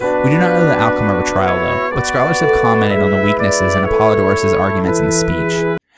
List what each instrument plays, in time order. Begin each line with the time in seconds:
0.00 tuba B3, trombone D4, horn F#4, trumpet B4
1.44 trombone E4, trumpet C#5
1.91 trombone F#4, horn B4, trumpet D5
2.40 tuba A3
2.89 tuba G#3, trombone E4, trumpet E5
3.38 trumpet D5
3.85 tuba A3, trumpet C#5
4.36 horn A4
4.84 tuba E3, trumpet B4
5.33 horn G#4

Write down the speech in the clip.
We do not know the outcome of her trial, though, but scholars have commented on the weaknesses in Apollodorus' arguments in the speech.